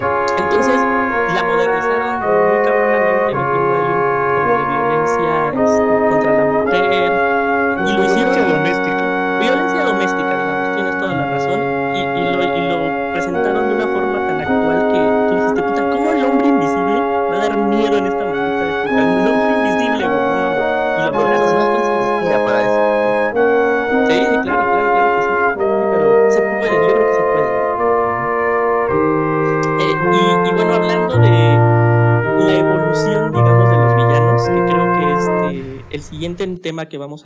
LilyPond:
<<
  \new Staff \with { instrumentName = "trumpet" } { \time 4/4 \tempo 4 = 54 cis''2 dis''4 cis''4~ | cis''4 dis''4 f''4 fis''4~ | fis''2 f''2 | fis''2 f''2~ |
f''8 fis''8 gis''4 fis''4 gis''4~ | gis''4 fis''4 f''4 dis''4~ | dis''4 d''4 c''2 | ais'2 d''4 c''4 | }
  \new Staff \with { instrumentName = "horn" } { \time 4/4 gis'4 ais'4 c''4 gis'4 | ais'4 gis'2 ais'4~ | ais'2 gis'2 | fis'4 gis'2.~ |
gis'2 cis''2 | c''4 ais'4 gis'4 ais'4 | c''4 ais'2 a'4 | f'4 g'8 a'8 ais'4. a'8 | }
  \new Staff \with { instrumentName = "trombone" } { \time 4/4 f'4. fis'4. f'4~ | f'4 dis'4 cis'2~ | cis'1~ | cis'4 dis'4 cis'2~ |
cis'4 dis'4 cis'8 dis'8 f'4 | dis'4 cis'8 dis'8 f'4 ais4 | f'2 g'4 f'8 dis'8 | d'4 dis'4 f'4.~ f'16 dis'16 | }
  \new Staff \with { instrumentName = "tuba" } { \time 4/4 cis'8 c'8 ais4 gis4 cis4 | ais4 c'4 cis'4 fis4~ | fis2 cis4 cis'4 | ais4 c'4 cis'2~ |
cis'4 c'4 ais4 gis4~ | gis4 ais8 c'8 cis'4 g4 | a4 ais4 dis4 f4 | ais,4 dis4 ais,4 f4 | }
>>